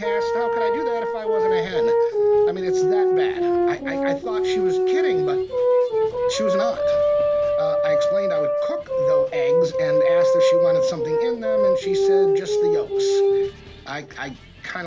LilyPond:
\new Staff \with { instrumentName = "horn" } { \time 4/4 \tempo 4 = 142 ais'2. a'4 | ais'4 gis'4 fis'2 | f'4 cis'4 fis'2~ | fis'4 b'4 a'8 b'8 cis''4 |
d''1~ | d''4 c''4 b'4 c''4~ | c''2 ais'4 c''4 | g'4. gis'4 g'4. | }